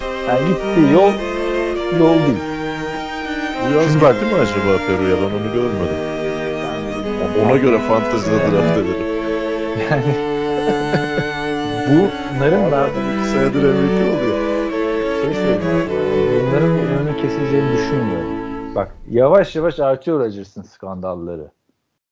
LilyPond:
<<
  \new Staff \with { instrumentName = "violin" } { \time 4/4 \tempo 4 = 102 dis''2. d''4 | g''2. f''4~ | f''8 dis''2.~ dis''8~ | dis''4 e''4 cis''8 d''8 cis''4~ |
cis''4 fis''2.~ | fis''2 e''4 d''4~ | d''4 cis''4 d''8 cis''8 b'4~ | b'4 a'2. | }
  \new Staff \with { instrumentName = "violin" } { \time 4/4 c''4 ais'4 c''4 ais'4~ | ais'2 c''2 | ais'4 g'2. | gis'4 b'4 gis'4 a'4~ |
a'1~ | a'4 b'2 a'4 | b'4 a'4. gis'8 a'4 | gis'4 e'2. | }
  \new Staff \with { instrumentName = "viola" } { \time 4/4 g'2 f'2 | dis'1 | d'4 ais2. | b2 e'2~ |
e'4 d'2.~ | d'2 e'4 fis'4 | e'2 d'8 e'8 fis'4 | e'8 d'8 cis'2. | }
  \new Staff \with { instrumentName = "cello" } { \time 4/4 c'4 g4 a4 ais4 | dis4 dis'8 d'8 c'8 ais8 gis4 | ais4 dis2. | gis2 e4 a4~ |
a4 d2. | d'8 cis'8 b8 a8 g4 fis4 | gis4 a8 cis'8 fis8 e8 d4 | e4 a,2. | }
>>